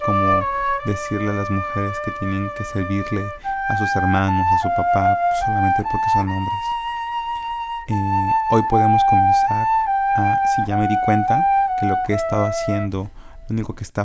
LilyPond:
\new Staff \with { instrumentName = "flute" } { \time 4/4 \tempo 4 = 149 d''4 cis''4 d''2~ | d''1~ | d''8 g''2 a''4 f''8~ | f''4. g''4 a''4 ais''8~ |
ais''2.~ ais''8 a''8~ | a''4. g''2 a''8~ | a''8 g''2 fis''4. | g''4 fis''4 e''2 | }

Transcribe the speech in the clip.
como decirle a las mujeres que tienen que servirle a sus hermanos, a su papá, solamente porque son hombres. Eh, hoy podemos comenzar a, si ya me di cuenta que lo que he estado haciendo, lo único que está